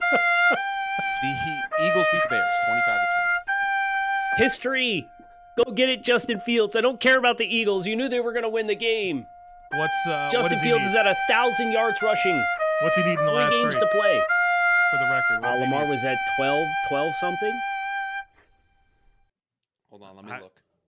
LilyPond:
\new Staff \with { instrumentName = "trumpet" } { \time 4/4 \tempo 4 = 105 f''4 g''2 dis''4 | f''2 g''2 | f''1~ | f''1~ |
f''4 g''2.~ | g''4 f''4 dis''4 d''4 | dis''4 f''2 g''4~ | g''1 | }